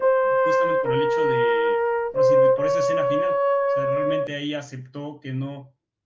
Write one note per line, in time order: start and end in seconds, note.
0.00 0.85 C5
0.85 2.13 A#4
2.14 2.57 C5
2.57 4.27 C#5